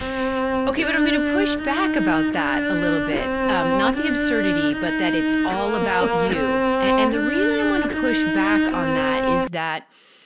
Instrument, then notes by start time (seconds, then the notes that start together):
cello
0.00 C4
0.79 D4
1.59 D#4
2.33 D4
3.19 C4
3.94 D4
4.72 D#4
5.52 A#3
6.33 C4
7.11 D4
7.92 D#4
8.71 C4